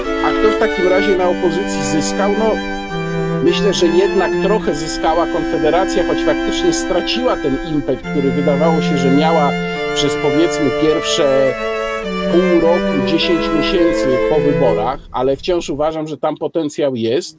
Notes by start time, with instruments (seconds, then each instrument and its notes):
0.00 cello C#4, viola E4, violin A4 E5
0.60 cello D4, viola D4, violin F#5
1.19 cello G3, violin B4 G5
2.89 cello E3, viola G4, violin C5
3.45 cello F3, violin A5
3.71 cello G3, viola F4
4.05 cello A3
4.32 cello F3
4.59 cello C4, viola E4, violin G5
8.02 cello F3, viola A4, violin F5
9.74 cello D3, violin D5
10.89 cello A3, violin E5
11.46 violin C#5
12.02 cello F#3, violin D5
12.30 violin C5
12.59 cello G3, viola G4, violin B4
12.86 viola F#4
13.17 cello G#3, viola E4, violin E5
13.73 cello A3, violin C5
14.04 violin A4
14.31 cello E3, violin B4
14.62 violin G#4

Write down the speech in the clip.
A kto w takim razie na opozycji zyskał? No, myślę, że jednak trochę zyskała Konfederacja, choć faktycznie straciła ten impet, który wydawało się, że miała przez powiedzmy pierwsze pół roku, 10 miesięcy po wyborach, ale wciąż uważam, że tam potencjał jest.